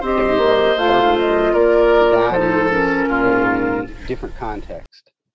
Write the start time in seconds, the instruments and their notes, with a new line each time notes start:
0.00 bassoon C4, clarinet G4, oboe C5, flute D#5
0.37 bassoon A#3
0.76 bassoon A3, clarinet F4, flute F5
1.18 flute D#5
1.53 bassoon A#3, oboe A#4, flute D5
2.29 bassoon F3, clarinet D#4, oboe A4, flute C5
2.69 clarinet C#4, flute A#4
3.08 bassoon A#2, oboe F4